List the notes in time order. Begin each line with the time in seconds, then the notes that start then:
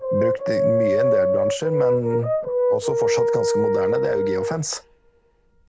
0.00 C5
0.38 C#5
1.61 B4
2.02 A#4
2.22 D#5
2.43 B4
2.82 A#4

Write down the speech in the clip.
brukt mye i en del bransjer, men også fortsatt ganske moderne, det er jo geofence.